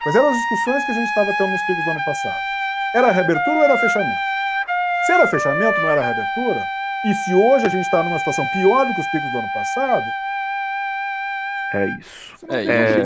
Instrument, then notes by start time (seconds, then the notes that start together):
trumpet
0.00 A#5
0.66 G#5
1.97 G5
3.33 F5
3.98 G5
4.67 F5
5.32 D5
6.00 G5